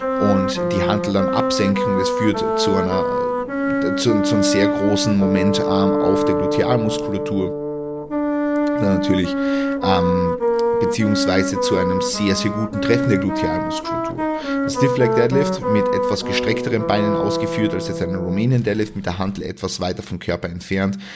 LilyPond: \new Staff \with { instrumentName = "bassoon" } { \time 4/4 \tempo 4 = 104 c'4 f4 c'4 b4 | a4 b4 cis'4 d'4~ | d'4 d2.~ | d2 d'2 |
cis'4 b4 ais4 cis'4 | b4 gis4 cis'4 dis'4 | e'8 dis'8 cis'8 b8 a8 fis8 b4 | b,4 e2. | }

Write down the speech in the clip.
und die Handel dann absenken. Das führt zu einer zu, zu einem sehr großen Momentarm auf der Glutealmuskulatur. Dann natürlich ähm, beziehungsweise zu einem sehr, sehr guten Treffen der Glutealmuskulatur. Ein Stiff Leg Deadlift mit etwas gestreckteren Beinen ausgeführt als jetzt ein Romanian Deadlift mit der Handel etwas weiter vom Körper entfernt,